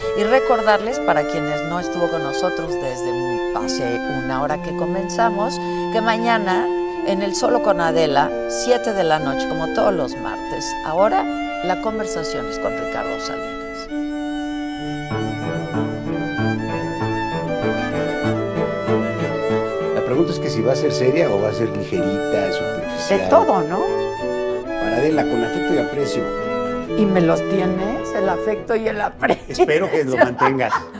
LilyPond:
<<
  \new Staff \with { instrumentName = "violin" } { \time 4/4 \tempo 4 = 67 e''4 f''4 g''4 a''4 | g''4 a''2.~ | a''4~ a''16 g''2 a''8.~ | a''16 f''4 e''2~ e''16 fis''8~ |
fis''2 g''8 a''4 g''8 | fis''8 e''2 d''4.~ | d''8 fis''4 gis''8 a''4. gis''8 | fis''4 e''4 d''4 cis''4 | }
  \new Staff \with { instrumentName = "horn" } { \time 4/4 cis''4 d''4 c''2~ | c''1~ | c''16 d''2 c''8 ais'8 a'8.~ | a'1~ |
a'2.~ a'8 d''8~ | d''4. cis''4 a'4.~ | a'8 d''4. e''8 cis''8 d''8 e''8 | a'4 b'4 a'8 gis'8 a'4 | }
  \new Staff \with { instrumentName = "viola" } { \time 4/4 a'2 g'4 f'4~ | f'8 e'8 f'2.~ | f'2~ f'16 e'4.~ e'16~ | e'16 d'4 cis'2~ cis'16 d'8~ |
d'2~ d'8 e'4 d'8~ | d'8 b'4 a'8 g'8 fis'4.~ | fis'8 a'4 b'8 a'8 g'8 fis'8 e'8 | d'4. b8 e'2 | }
  \new Staff \with { instrumentName = "tuba" } { \time 4/4 a4 d'4 e'4 f'4 | c'4 f2~ f16 f'8 e'16~ | e'16 d'8 c'8 ais4 c'4 cis'8.~ | cis'16 d'4 a2~ a16 d'8~ |
d'8 d4 d'4 cis'4 b8 | a8 g4 a4 d4.~ | d8 d'8 cis'8 b8 cis'8 a8 b8 cis'8 | d'4 gis4 e4 a4 | }
>>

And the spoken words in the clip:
Y recordarles, para quienes no estuvo con nosotros desde hace una hora que comenzamos, que mañana en el Solo con Adela, 7 de la noche, como todos los martes, ahora la conversación es con Ricardo Salinas. La pregunta es que si va a ser seria o va a ser ligerita, superficial. De todo, ¿no? Para Adela, con afecto y aprecio. Y me los tienes, el afecto y el aprecio. Espero que lo mantengas.